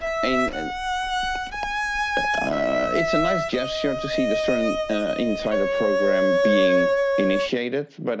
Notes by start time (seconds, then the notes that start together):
0.00 E5
0.52 F#5
1.51 G#5
2.52 E5
3.52 D#5
5.51 C#5